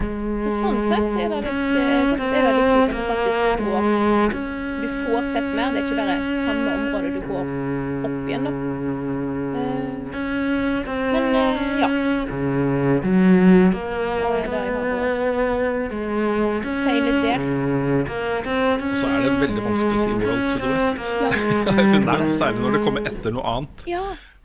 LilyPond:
\new Staff \with { instrumentName = "cello" } { \time 4/4 \tempo 4 = 83 gis2 cis'4 c'4 | ais4 gis4 cis'2~ | cis'2 cis2~ | cis2 cis'4 c'4 |
cis'4 cis4 fis4 ais4 | b2 gis4 cis'4 | cis4 ais8 c'8 cis'4 gis4 | cis'8 c'8 ais8 gis8 g8 dis8 gis4 | }